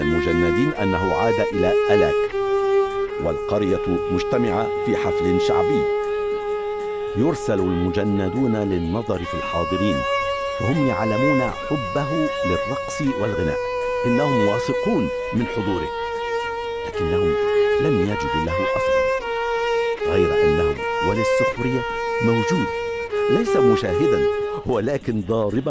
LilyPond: \new Staff \with { instrumentName = "violin" } { \time 4/4 \tempo 4 = 78 f'4 ais'4 gis'4 g'4 | gis'1~ | gis'1 | cis''2 c''4 cis''4~ |
cis''4 b'2. | ais'2 gis'4. ais'8 | c''4 ais'4 gis'4 ais'8 c''8 | ais'2 gis'8 g'8 gis'4 | }